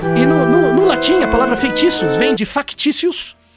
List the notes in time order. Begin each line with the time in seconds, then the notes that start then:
0.00 E3 E4 G4 G5
0.79 B3 C5 F#5
1.18 A3
1.58 B3 D#4 B4
1.97 C4 A4